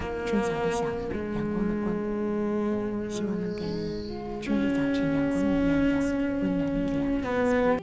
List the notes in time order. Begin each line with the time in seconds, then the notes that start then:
0.00 A#3
1.13 G#3
4.46 C#4
7.23 B3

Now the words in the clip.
春晓的晓，阳光的光。希望能给你春日早晨阳光一样的温暖力量。